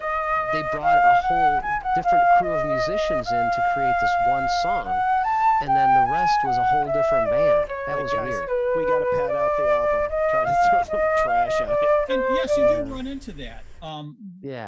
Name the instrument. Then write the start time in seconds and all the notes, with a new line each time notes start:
flute
0.00 D#5
0.81 F5
1.21 F#5
1.62 G#5
1.82 F#5
2.03 F5
2.42 D#5
3.24 F5
4.84 F#5
5.23 A5
5.67 G5
6.05 G#5
6.45 F#5
6.85 E5
7.25 D5
7.68 C#5
8.47 B4
9.28 D5
10.09 D#5
10.44 F5
10.87 D#5
11.27 F5
11.45 D#5
11.66 D5
12.08 C5
12.47 D5